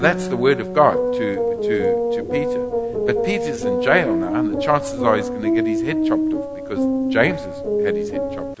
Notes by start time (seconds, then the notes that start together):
0.00 F#3
0.90 B3
1.36 A#3
1.57 G#3
1.79 A#3
2.29 B3
2.70 A#3
2.93 G#3
3.15 A#3
3.61 B3
4.05 E4
4.27 D#4
4.52 C#4
4.98 B3
5.43 E4
5.87 D#4
6.32 C#4
6.75 C4
7.23 C#4
7.64 G#3
8.12 C#4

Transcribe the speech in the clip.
that's the word of God to, to, to Peter. But Peter's in jail now, and the chances are he's going to get his head chopped off because James has had his head chopped